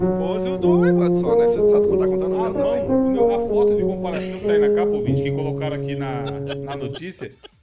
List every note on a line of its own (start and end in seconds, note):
0.00 0.62 F#3
0.62 1.25 F3
1.26 1.56 A#3
1.56 1.88 G#3
1.89 2.52 F#3
2.54 2.86 C#4
2.88 3.16 C4
3.16 3.48 A#3
3.48 3.79 G#3
3.79 4.42 F#3
4.42 5.05 G#3
5.06 6.95 C#3